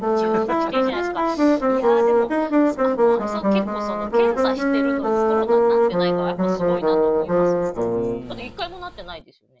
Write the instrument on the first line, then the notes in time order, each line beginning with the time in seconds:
bassoon
0.00 A3
0.48 E4
0.72 C4
0.91 F4
1.16 E4
1.37 D4
1.60 C4
1.81 A#3
2.29 D#4
2.50 D4
2.77 C4
2.96 A#3
3.18 G#3
3.42 G3
3.65 G#3
4.11 A#3
4.35 C4
4.56 C#4
5.02 A3
5.46 A#3
5.90 F3
6.37 F#3
6.58 F3
6.80 D#3
7.27 F3
7.75 A#2